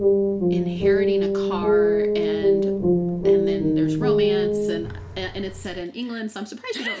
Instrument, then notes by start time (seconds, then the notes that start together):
tuba
0.00 G3
0.40 F3
0.80 G3
1.61 G#3
2.41 G3
2.82 F3
3.23 G3
3.60 D#3
4.00 G#3